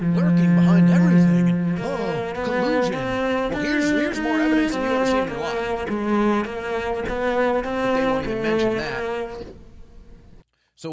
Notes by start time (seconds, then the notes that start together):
0.00 F3
1.77 A#3
2.35 B3
2.93 C4
3.53 D4
4.14 D#4
4.71 C4
5.28 A#3
5.89 G#3
6.45 A#3
7.08 B3
7.64 C4
8.25 A3
8.81 A#3